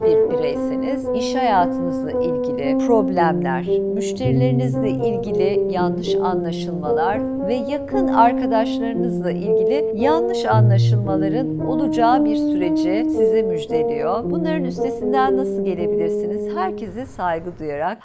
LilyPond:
\new Staff \with { instrumentName = "tuba" } { \time 4/4 \tempo 4 = 114 a8 b8 c'4 b4 c'4 | b4 c'4 f4 g4 | c4 c'8 ais8 gis8 g8 f8 g8 | f4 ais8 c'8 cis'4 c'4~ |
c'4 f4 a4 ais4 | ais,4 dis4 dis'4 d'4 | dis'4 a4 ais4 f4 | ais8 gis8 g4 gis2 | }